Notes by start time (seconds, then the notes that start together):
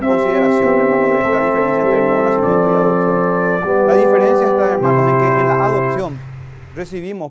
0.00 C4 G4 E5
0.62 B3
1.23 A3 A4
1.82 G3
2.42 F3 D5
3.63 G3 B3 G4
4.80 C3 E4 C5